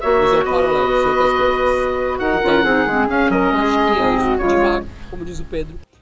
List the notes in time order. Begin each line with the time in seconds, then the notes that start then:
0.00 A#3 F#4 C#5 E5
0.44 B3 B4 D#5
2.19 D#4 A#4 F#5
2.41 C#4 F4
2.63 C4 D#4 G#4
2.86 G#3 C4
3.06 C#4 F5
3.29 F#3 A#4 D#5
3.51 G#3 G#4
3.95 G#2 C4
4.19 F#4
4.37 C#3 G#3 F4 C#5